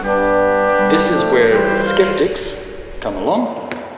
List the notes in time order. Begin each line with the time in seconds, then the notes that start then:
0.00 G2 B3 D4 G4
0.78 G3
1.11 F3 A3
1.48 E3 G3 G4 C5
1.84 F4